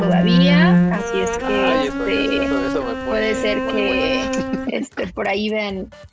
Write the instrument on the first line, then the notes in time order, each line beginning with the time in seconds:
cello
0.00 F3
0.94 A#3
1.40 C4
1.87 C#4
2.81 C4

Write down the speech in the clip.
todavía. Así es que Ay, eso, este, eso, eso me pone, puede ser que este, por ahí vean